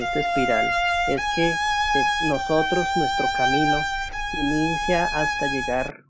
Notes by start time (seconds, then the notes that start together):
0.00 F5
1.17 G#5
2.34 G5
4.12 G#5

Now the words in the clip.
esta espiral es que eh, nosotros, nuestro camino, inicia hasta llegar